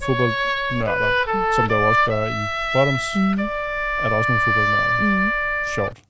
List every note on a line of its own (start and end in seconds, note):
0.01 0.85 C#5
0.86 1.26 B4
1.26 1.68 A4
1.68 2.09 D5
2.09 3.36 E5
3.37 5.91 D5